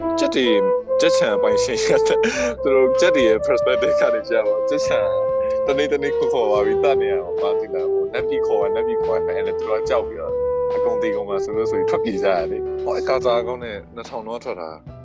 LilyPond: \new Staff \with { instrumentName = "horn" } { \time 4/4 \tempo 4 = 141 e'4 b'4 c''4 b'4 | a'4. d''8 c''2 | d''2 c''2~ | c''2 ais'4 g'4~ |
g'4 a'4 g'4 a'4~ | a'1 | b'2~ b'8 g'8 a'4~ | a'8 g'8 fis'2. | }